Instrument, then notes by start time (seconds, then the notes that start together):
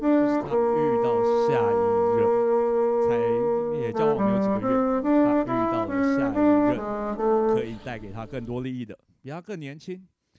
bassoon
0.00 D4
0.49 A#3
3.93 A3
4.17 G3
4.60 C4
5.02 D4
5.46 E4
5.87 C#4
6.33 D4
6.75 G#3
7.16 A3